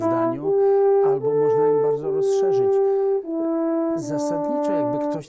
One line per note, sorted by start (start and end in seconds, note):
0.00 0.40 E4
0.42 1.20 G4
1.20 2.00 A4
2.02 3.23 G4
3.23 4.01 E4
4.01 5.22 D4